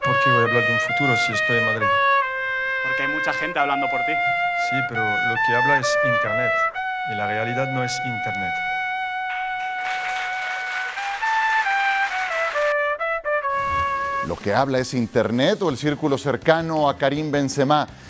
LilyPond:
\new Staff \with { instrumentName = "trumpet" } { \time 4/4 \tempo 4 = 134 cis''4 dis''4 f''4 dis''4 | cis''4 c''2. | f''2. fis''4 | a''4 d''4 e''4 fis''4~ |
fis''1~ | fis''1~ | fis''8 g''8 a''4 g''4 fis''8 e''8 | d''4 e''8 d''8 cis''2 | }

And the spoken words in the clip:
¿Por qué voy a hablar de un futuro si estoy en Madrid? Porque hay mucha gente hablando por ti. Sí, pero lo que habla es Internet y la realidad no es Internet. Lo que habla es Internet o el círculo cercano a Karim Benzema.